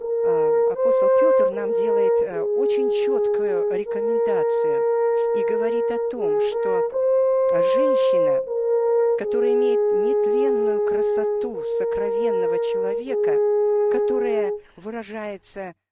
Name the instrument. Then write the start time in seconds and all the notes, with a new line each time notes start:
horn
0.00 A#4
0.75 C5
1.52 A#4
2.31 G#4
3.85 A#4
6.16 G#4
6.51 A#4
6.92 C5
8.46 A#4
9.21 G#4
11.53 A#4
13.06 G#4